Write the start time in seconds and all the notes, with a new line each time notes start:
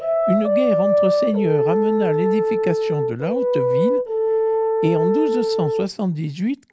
0.00 E5
0.44 D5
1.34 A4
3.19 B4
4.06 A4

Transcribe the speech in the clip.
une guerre entre seigneurs amena l'édification de la haute ville et en 1278,